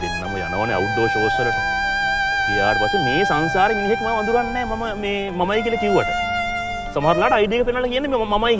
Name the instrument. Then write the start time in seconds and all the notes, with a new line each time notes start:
violin
0.00 G#5
0.24 G5
5.53 F5
7.00 D#5